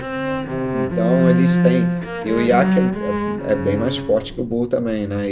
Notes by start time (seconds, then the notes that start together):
0.00 C4
0.47 C3
0.90 F3
2.03 A#3
2.26 G#3
2.50 F#3
2.93 G#3
3.38 C#3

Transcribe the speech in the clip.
Então, eles têm. E o iaque é, é é bem mais forte que o burro também, né?